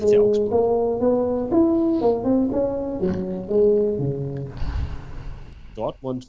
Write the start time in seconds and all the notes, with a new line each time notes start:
0.00 G#3
0.51 A#3
1.00 B3
1.51 E4
2.01 A#3
2.24 C4
2.52 C#4
3.00 F#3
3.48 G#3
3.98 C#3